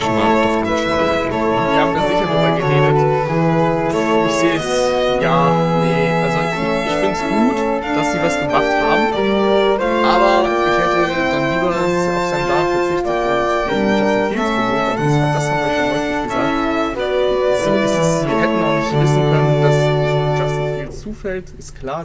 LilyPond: <<
  \new Staff \with { instrumentName = "violin" } { \time 4/4 \tempo 4 = 92 cis''4 e''4 cis''4 d''4 | cis''8 b'4. cis''4 dis''4 | e''1 | f''4 g''4 d''4 f''4 |
g''2 a''2 | g''2 e''4 fis''4~ | fis''4 e''4 d''2 | cis''4 d''2. | }
  \new Staff \with { instrumentName = "flute" } { \time 4/4 a'4 b'4 a'4. gis'8 | a'4 gis'4 a'8 gis'8 fis'4 | gis'2 a'2~ | a'4 g'8 a'8 ais'4 c''4 |
d''4 c''2. | d''4 ais'4 a'2~ | a'2 b'2 | a'1 | }
  \new Staff \with { instrumentName = "horn" } { \time 4/4 e'2. d'8 e'8 | fis'4 e'2 b4~ | b2 cis'8 d'8 e'8 cis'8 | d'2 g'4 f'4~ |
f'4 e'4 f'2~ | f'4 d'4 cis'4 d'4~ | d'4 e'4 fis'4 e'4~ | e'4 fis'2. | }
  \new Staff \with { instrumentName = "double bass" } { \time 4/4 a4. gis8 a8 cis'8 fis8 e8 | d4 e4 a4 b4 | e2 a8 b8 cis'8 a8 | d'8 c'8 ais8 a8 g4 a4 |
ais4 c'4 f4 f'4 | ais4 g4 a4 d4 | d'4 cis'4 b4 g8 e8 | a4 d2. | }
>>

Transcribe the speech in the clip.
schon mal. Doch, wir haben da schon mal drüber geredet, oder? Wir haben da sicher drüber geredet. Ich sehe es, ja, nee. Also ich, ich finde es gut, dass sie was gemacht haben. Aber ich hätte dann lieber auf Sam Darnold verzichtet und eben Justin Fields geholt, aber das, das haben wir schon häufig gesagt. So ist es, sie hätten auch nicht wissen können, dass ihnen Justin Fields zufällt, ist klar,